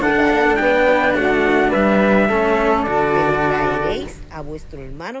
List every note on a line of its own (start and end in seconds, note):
0.00 2.29 D4
0.00 0.57 D4
0.00 0.59 A4
0.00 0.55 F#5
0.55 1.15 B3
0.55 1.15 B4
0.55 1.12 G5
1.15 1.72 A3
1.15 1.69 F#4
1.15 1.72 F#5
1.69 2.29 G3
1.69 2.26 B4
1.69 2.82 E5
2.28 2.86 A3
2.28 2.86 C#4
2.28 3.99 A4
2.82 4.00 D3
2.82 4.00 F#4
2.82 3.97 D5